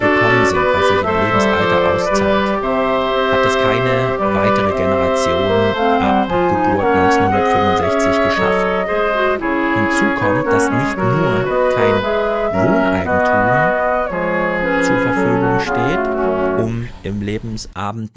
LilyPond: <<
  \new Staff \with { instrumentName = "flute" } { \time 4/4 \tempo 4 = 115 d''2 e''4 d''4~ | d''4 e''2. | d''4 e''2 f''8 fis''8 | gis''4 fis''2 e''4 |
dis''2 cis''2~ | cis''2 dis''4 e''4~ | e''4 dis''2 cis''4 | b'4 a'4 gis'8 fis'4. | }
  \new Staff \with { instrumentName = "oboe" } { \time 4/4 a'4 b'4 c''2 | b'4 c''2. | b'4 c''2.~ | c''4 cis''4 dis''4 cis''4~ |
cis''4 c''4 gis'2 | fis'8 gis'8 ais'4 b'2 | ais'4 fis'2 gis'4~ | gis'4. fis'8 f'4 cis'4 | }
  \new Staff \with { instrumentName = "clarinet" } { \time 4/4 fis'4. g'8 a'2 | g'1~ | g'2. c'4 | f'8 dis'8 cis'4 gis'2 |
a'4 gis'8 fis'8 e'4. dis'8 | cis'4 fis'2 gis'4 | cis'4 b2 gis4 | cis'2 b8 a4. | }
  \new Staff \with { instrumentName = "bassoon" } { \time 4/4 d'8 cis'8 b4 a8 g8 f4 | g4 c4 c'2 | g4 c'4. ais8 a8 g8 | f4 ais4 c'4 cis'4 |
fis4 gis4 cis4 cis'8 b8 | ais8 gis8 fis4 b8 ais8 gis4 | fis4 b2 f4~ | f4 fis4 cis4 fis,4 | }
>>